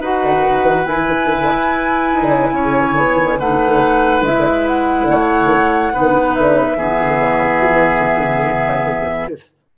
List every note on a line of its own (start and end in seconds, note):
0.00 0.85 D#4
0.00 0.86 F#4
0.00 2.54 B4
0.00 0.86 F#5
0.85 2.12 E4
0.85 3.40 E4
0.85 3.39 G#5
2.12 2.52 D#4
2.52 2.94 C#4
2.52 3.39 C#5
2.96 3.39 B3
3.39 4.21 A3
3.39 4.24 D#4
3.39 5.08 B4
3.39 4.23 F#5
4.21 5.05 G#3
4.21 5.93 E4
4.21 4.67 E5
4.67 6.34 F#5
5.07 5.92 A3
5.07 5.93 C#5
5.93 6.76 B3
5.93 6.77 D#4
5.93 6.77 B4
6.34 9.29 E5
6.76 9.29 E3
6.76 9.29 B3
6.76 9.29 G#4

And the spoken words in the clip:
and in some ways, okay, what uh, uh, said, okay, that uh, this the you know the arguments okay made by the leftists